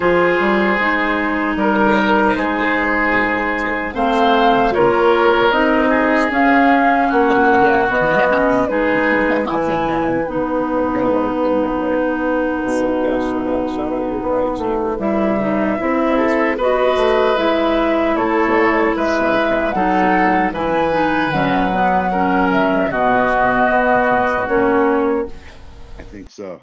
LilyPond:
<<
  \new Staff \with { instrumentName = "flute" } { \time 4/4 \tempo 4 = 76 c''2 ais'4 c''4~ | c''4 f''4 cis''4 dis''4 | f''4 fis''4 dis''4 b'4 | gis''4 fis''2.~ |
fis''2. e''4~ | e''4 dis''4 e''4 cis''4 | e''4 fis''4 gis''4 fis''4~ | fis''8 e''8 dis''2 cis''4 | }
  \new Staff \with { instrumentName = "oboe" } { \time 4/4 gis'2 ais'4 gis'4~ | gis'4 c''4 ais'4. gis'8~ | gis'4 fis'2 gis'4 | b'1~ |
b'1~ | b'8 a'8 b'2 a'4 | b'4 a'4 b'2 | ais'4 fis'2. | }
  \new Staff \with { instrumentName = "clarinet" } { \time 4/4 f'4 dis'2.~ | dis'4 c'4 f'4 dis'4 | cis'2 b8 cis'8 dis'4 | e'4 dis'2.~ |
dis'2. e'8 dis'8 | e'4 fis'4 e'2~ | e'4 dis'4 e'8 dis'8 cis'8 b8 | cis'4 b2 cis'4 | }
  \new Staff \with { instrumentName = "bassoon" } { \time 4/4 f8 g8 gis4 g4 gis4~ | gis4 a4 ais4 c'4 | cis'4 ais4 b4 gis4 | e4 b2. |
b,2 b8 a8 g4 | c'4 b8 a8 gis4 a4 | gis4 fis4 e4 fis4~ | fis4 b,4 b4 ais4 | }
>>